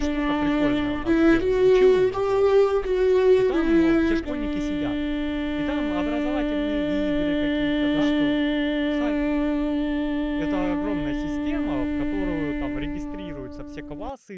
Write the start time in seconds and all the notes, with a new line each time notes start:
0.00 D4
1.06 E4
1.40 F#4
2.13 G4
2.84 F#4
3.53 E4
4.24 D4